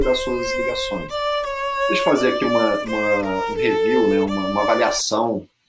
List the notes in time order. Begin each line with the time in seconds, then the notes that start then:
0.01 C5
1.09 D5
1.44 C#5
2.15 D5
2.87 C5
3.23 A#4
3.56 A4
4.28 D5